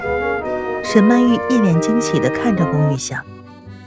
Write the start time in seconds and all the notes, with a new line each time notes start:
0.00 G#3 B3 G#4 F5
0.19 A#3 C#4
0.40 B3 D#4 F#4 D#5
0.64 A#3
0.83 G#3 F4 B4
1.28 A#3 A#4 D5
1.71 D#3 G4 D#5
2.10 D#4
2.55 C4 F4 A4
2.76 D#4